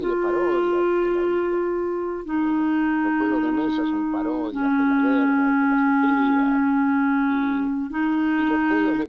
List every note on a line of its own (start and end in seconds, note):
0.00 2.24 F4
2.24 4.51 D#4
4.51 7.90 C#4
7.90 9.03 D#4